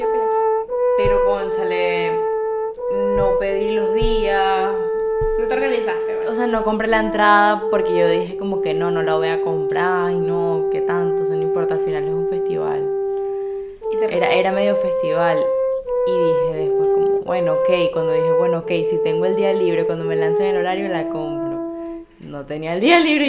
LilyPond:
\new Staff \with { instrumentName = "horn" } { \time 4/4 \tempo 4 = 87 a'4 b'4 a'2 | b'4 a'2.~ | a'2 e'4 a'4 | g'1~ |
g'1 | a'8 b'8 c''2 b'4 | g'4 c''4 b'4 a'4~ | a'4 gis'4 e'2 | }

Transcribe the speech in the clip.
yo para allá. Pero conchale, no pedí los días. No te organizaste, O ¿verdad? sea, no compré la entrada porque yo dije como que no, no la voy a comprar y no, qué tanto, o sea, no importa, al final es un festival. Y te Era, era medio festival y dije después como, bueno, ok, cuando dije, bueno, ok, si tengo el día libre, cuando me lancen el horario la compro. No tenía el día libre